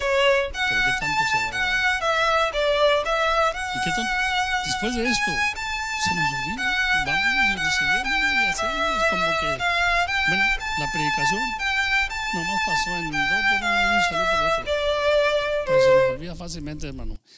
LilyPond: \new Staff \with { instrumentName = "violin" } { \time 4/4 \tempo 4 = 119 cis''4 fis''4 a''4 fis''4 | e''4 d''4 e''4 fis''4~ | fis''2 gis''4 a''4~ | a''4 fis''4 g''4 fis''4 |
g''4 e''2 f''4 | g''4 a''2 g''4 | a''2 g''4 f''4 | e''4 d''2 c''4 | }